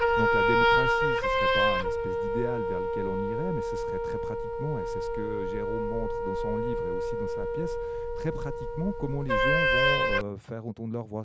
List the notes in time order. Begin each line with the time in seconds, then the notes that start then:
0.00 A#4
1.22 C5
1.83 A#4
9.28 C5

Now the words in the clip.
Donc la démocratie, ce serait pas un espèce d'idéal vers lequel on irait, mais ce serait très pratiquement, et c'est ce que Jérôme montre dans son livre et aussi dans sa pièce, très pratiquement comment les gens vont euh, faire entendre leur voix.